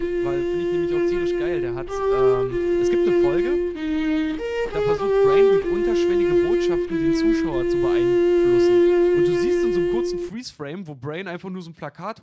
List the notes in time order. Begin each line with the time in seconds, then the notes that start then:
0.00 F4
1.87 G4
2.50 F4
3.75 D#4
4.38 A#4
4.71 G#4
4.98 G4
5.63 F4
6.89 E4
7.51 F4